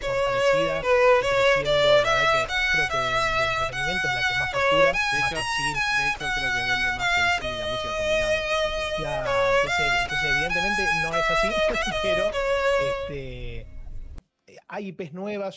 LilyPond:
\new Staff \with { instrumentName = "violin" } { \time 4/4 \tempo 4 = 146 cis''2 b'4 cis''4 | d''4 e''4 fis''4 e''4~ | e''4 fis''2 cis''4 | gis''4 ais''4 gis''4 fis''4~ |
fis''4 f''4 dis''2~ | dis''2~ dis''8 cis''4 f''8~ | f''8 fis''4 gis''4. e''4 | dis''8 e''16 fis''16 dis''4 cis''2 | }